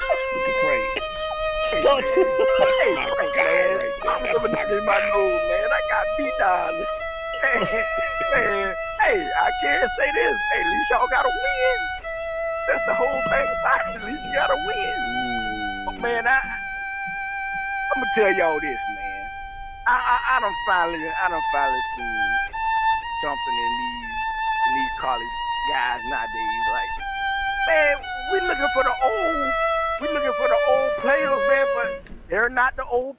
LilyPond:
\new Staff \with { instrumentName = "violin" } { \time 4/4 \tempo 4 = 60 c''4 dis''4 c''4 cis''4 | dis''2. e''4~ | e''4 fis''4 gis''4 fis''4 | e''2 fis''2 |
g''1 | ais''4 a''4 g''8 a''8 ais''4 | a''4 ais''4 a''4 g''4 | fis''4 e''4 d''4 cis''4 | }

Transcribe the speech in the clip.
Look afraid. Hey, Talk man. to- hey, my Frank, guy man. right there. I'm That's living my out in my nose, man. I got beat down. man, man, hey, I can't say this. Hey, at least y'all got to win. That's the whole thing about it. At least you got to win. Oh, but, man, I, I'm going to tell y'all this, man. I, I, I don't finally, I don't finally seen something in these, in these college guys nowadays. Like, man, we looking for the old, we looking for the old players, man, but they're not the old